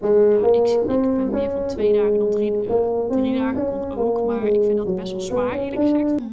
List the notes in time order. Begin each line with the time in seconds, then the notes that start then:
0.01 G#3
0.43 A#3
0.87 C4
1.32 C#4
1.77 G#3
2.69 A#3
3.09 C4
3.55 C#4
3.96 A#3
4.40 G#3
4.86 F#3
5.30 B3
5.51 C#4
5.75 D4